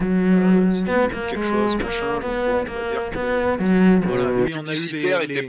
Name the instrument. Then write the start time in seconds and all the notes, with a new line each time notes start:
cello
0.00 F#3
0.86 B3
1.13 A#3
1.35 G#3
1.82 A#3
2.21 B3
2.67 A#3
3.14 B3
3.59 F#3
4.05 B2